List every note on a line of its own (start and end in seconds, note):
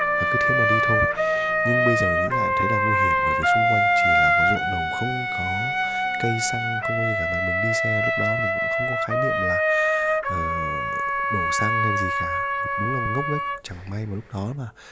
0.00 1.13 D5
1.16 2.30 D#5
2.31 3.42 C5
3.42 4.55 F5
4.55 6.81 F#5
6.82 9.08 E5
9.09 10.22 D#5
10.23 13.63 C#5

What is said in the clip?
và cứ thế mà đi thôi. Nhưng bây giờ nghĩ lại thấy là nguy hiểm bởi vì xung quanh chỉ là có ruộng đồng không có cây xăng không có gì cả. Mà mình đi xe lúc đó mình cũng không có khái niệm là uh, đổ xăng hay gì cả. Đúng là một ngốc nghếch chẳng may mà lúc đó mà